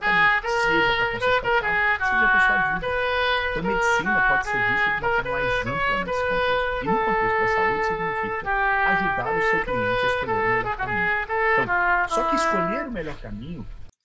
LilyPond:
\new Staff \with { instrumentName = "oboe" } { \time 4/4 \tempo 4 = 149 gis'4 ais'2 b'8 ais'8 | gis'4 fis'2 b'4~ | b'4 ais'4 fis'4 gis'4~ | gis'8 ais'8 b'4 cis''4 b'4~ |
b'4 a'2.~ | a'4 g'2 a'4 | b'4. a'4 gis'16 fis'16 gis'4 | a'4 f'4 e'2 | }